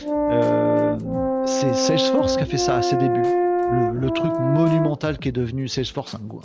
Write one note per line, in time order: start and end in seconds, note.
0.00 0.98 D4
1.03 2.47 C4
2.47 3.95 F4
3.96 4.93 E4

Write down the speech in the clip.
euh, c'est Salesforce qui a fait ça à ses débuts. Le, truc monumental qui est devenu Salesforce,